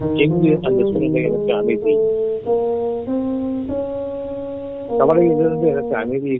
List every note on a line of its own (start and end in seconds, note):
0.00 0.29 D#3
0.29 0.60 F3
0.64 0.92 G3
0.92 1.22 D#3
1.22 1.81 G#3
1.81 2.43 A3
2.45 3.06 A#3
3.06 3.67 C4
3.68 4.88 C#4
4.88 6.11 A#3